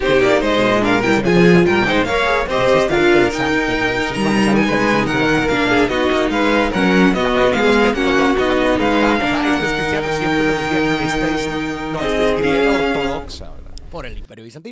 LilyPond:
<<
  \new Staff \with { instrumentName = "violin" } { \time 4/4 \tempo 4 = 145 c''8 d''8 dis''4 f''8 g''8 gis''4 | g''4 f''4 dis''4 f''4 | g''2 ais''4 gis''4~ | gis''16 fis''4 f''4 dis''4 f''8.~ |
f''16 fis''4 dis''4 f''4 fis''8.~ | fis''16 dis''4 f''4. fis''4~ fis''16~ | fis''16 g''2.~ g''8.~ | g''4 dis''4 f''2 | }
  \new Staff \with { instrumentName = "violin" } { \time 4/4 g'4 c''4 ais'4 gis'4 | ais'8 c''8 cis''4 c''4 ais'4~ | ais'2.~ ais'16 b'8.~ | b'16 ais'4. gis'8 fis'4 b'8.~ |
b'16 ais'4 fis'4 gis'4 fis'8.~ | fis'4~ fis'16 b'4 ais'4.~ ais'16~ | ais'1~ | ais'4 gis'2. | }
  \new Staff \with { instrumentName = "viola" } { \time 4/4 dis'2 d'8 e'8 f'4~ | f'8 dis'8 ais'8 gis'8 g'4 f'4 | dis'1~ | dis'4~ dis'16 d'4 dis'4.~ dis'16~ |
dis'16 cis'4 b2 cis'8.~ | cis'16 dis'2 d'4 dis'8.~ | dis'1~ | dis'2 cis'2 | }
  \new Staff \with { instrumentName = "cello" } { \time 4/4 c'8 ais8 gis4. g8 f4 | g8 gis8 ais4 c'4 d'4 | dis'2 g4~ g16 gis8.~ | gis16 dis4 ais4 b8 ais8 gis8.~ |
gis16 fis4 b4 gis4 ais8.~ | ais16 b4 gis4 ais4 dis8.~ | dis1~ | dis4 c'4 cis'2 | }
>>